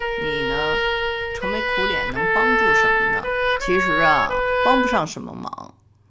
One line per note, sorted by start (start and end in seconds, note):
0.00 1.41 A#4
1.41 2.12 B4
2.14 3.21 A4
3.23 3.59 B4
3.60 4.29 C#5
4.29 5.00 B4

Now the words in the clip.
你呢愁眉苦脸能帮助什么呢？其实啊，帮不上什么忙，